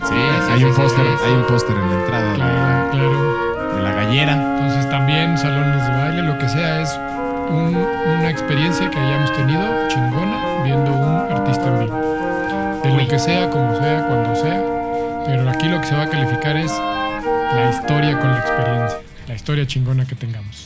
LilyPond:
<<
  \new Staff \with { instrumentName = "flute" } { \time 4/4 \tempo 4 = 101 ais'8 c''8 cis''4 c''2 | ais'4 cis''4 dis''4 f''4~ | f''1~ | f''4 g''4 gis''2 |
g''4 gis''4 f''2 | g''2 f''2~ | f''2 g''2 | f''8 g''16 gis''16 g''4 f''8 dis''4. | }
  \new Staff \with { instrumentName = "oboe" } { \time 4/4 f'4 ais'2 a'4 | f'4 ais'4. gis'4.~ | gis'1~ | gis'4 ais'4 gis'8 ais'8 c''4 |
ais'4 c''4 ais'2~ | ais'1~ | ais'1 | c''4 ais'4 gis'8 g'4. | }
  \new Staff \with { instrumentName = "clarinet" } { \time 4/4 cis'8 dis'8 f'4 fis'4 f'8 dis'8 | cis'4 f'4 dis'4 cis'4~ | cis'1~ | cis'2 dis'2~ |
dis'2 d'8 c'8 d'4 | dis'2 d'2~ | d'2 dis'2~ | dis'4. c'8 d'4 ais4 | }
  \new Staff \with { instrumentName = "bassoon" } { \time 4/4 ais,4 ais4 dis4 f4 | ais,4 ais4 c'4 cis'4~ | cis'4 cis2 cis'4 | b4 ais4 c'8 cis'8 dis'4 |
dis4 gis8 f8 ais8 gis8 g8 f8 | dis8 f8 g8 dis8 ais2~ | ais2 dis'4 dis4 | gis4 ais4 ais,4 dis4 | }
>>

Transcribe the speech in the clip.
Sí, Sí, hay, sí, hay un sí, póster, sí, sí. hay un póster en la entrada de, Claro, la, claro. de la gallera. Entonces también salones de baile, lo que sea, es un- una experiencia que hayamos tenido chingona viendo un artista en vivo. De Uy. lo que sea, como sea, cuando sea. Pero aquí lo que se va a calificar es la historia con la experiencia. La historia chingona que tengamos.